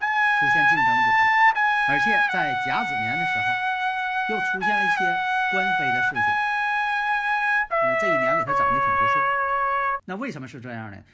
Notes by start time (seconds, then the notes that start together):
0.00 G#5
0.76 A5
1.54 G#5
2.28 F#5
4.60 G#5
4.97 F#5
6.14 G#5
7.70 E5
8.47 C#5